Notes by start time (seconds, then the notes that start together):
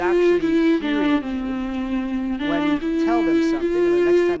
0.00 F4
0.40 E4
0.81 D4
1.21 C4
2.39 D4
2.81 E4
3.60 F4